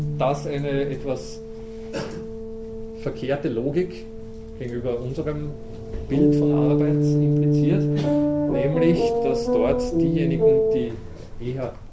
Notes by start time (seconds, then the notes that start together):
0.00 A3
6.13 D3
8.03 D4
8.51 C#4
8.73 B3
8.98 A#3
9.45 B3
9.91 E3
10.38 A3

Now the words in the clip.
das eine etwas verkehrte Logik gegenüber unserem Bild von Arbeit impliziert, nämlich dass dort diejenigen, die eher